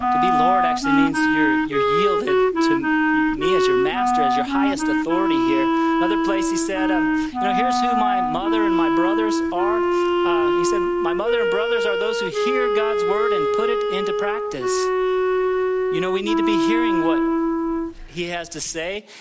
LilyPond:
\new Staff \with { instrumentName = "clarinet" } { \time 4/4 \tempo 4 = 107 b4. cis'8 dis'4 gis'4 | fis'8 e'8 dis'4 fis'4 b4 | cis'8 dis'8 e'2. | dis'4 b2 e'4~ |
e'4 f'2. | ais'2 gis'2~ | gis'2 fis'2~ | fis'4 e'2. | }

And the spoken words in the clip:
to be Lord actually means you're, you're yielded to me as your master, as your highest authority here. Another place he said, um, You know, here's who my mother and my brothers are. Uh, he said, My mother and brothers are those who hear God's word and put it into practice. You know, we need to be hearing what he has to say.